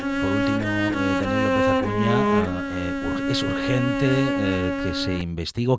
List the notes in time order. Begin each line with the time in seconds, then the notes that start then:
0.00 C#4
0.63 D#4
0.93 C#4
1.23 C4
1.83 G#3
2.44 C#4